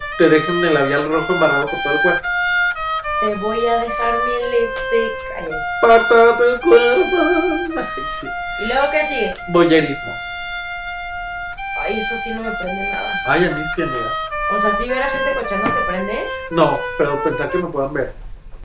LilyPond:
\new Staff \with { instrumentName = "oboe" } { \time 4/4 \tempo 4 = 109 dis''2 f''4 g''4 | f''4 dis''8 d''8 dis''4 d''4 | c''2 f''2 | g''2 dis''4 f''4 |
g''4 f''2.~ | f''4 g''4. f''8 g''4~ | g''8 f''8 dis''4 d''4 c''4 | d''4 c''4 b'4 a'8 b'16 c''16 | }